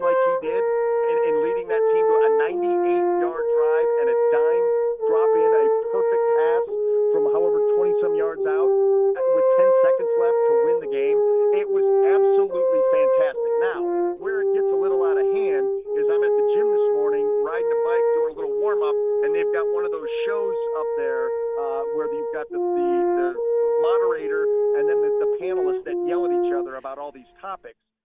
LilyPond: \new Staff \with { instrumentName = "horn" } { \time 4/4 \tempo 4 = 72 c''8 ais'4. a'4 f'4 | ais'2 a'4 ais'4 | gis'2 g'4 c''4 | ais'4 gis'4 g'4 c''4 |
ais'8 f'8 g'2 gis'4~ | gis'4 ais'4 gis'2 | ais'2. f'4 | ais'4 gis'4. fis'8 f'4 | }